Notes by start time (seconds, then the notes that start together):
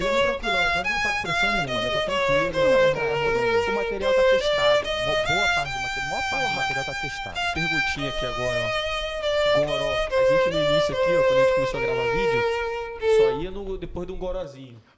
0.00 C#5
0.43 F5
0.84 G#5
1.24 F5
1.67 D#5
2.08 C#5
2.53 C5
2.94 A#4
4.01 C5
4.41 D5
4.84 D#5
5.25 F5
5.64 G5
7.35 F5
7.55 G5
7.98 D#5
9.22 D5
9.67 D#5
10.09 C5
10.51 D5
10.91 C5
11.73 A#4
13.00 A4